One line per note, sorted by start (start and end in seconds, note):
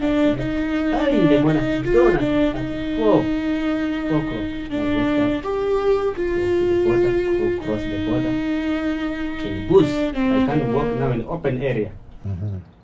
0.00 0.36 D4
0.38 1.09 D#4
1.09 1.45 D4
1.47 1.83 D#4
1.84 2.19 F4
2.19 2.54 D4
2.54 4.70 D#4
4.70 5.42 D4
5.42 6.14 G4
6.16 7.60 F4
7.60 9.77 D#4
9.80 10.13 D4
10.13 10.49 C4
10.49 11.21 A#3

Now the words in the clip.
I slept early in the morning at dawn at, at four, four o'clock. I wake up, walk to the border, cro- cross the border. In a bush, I can't walk now in open area. Mhm.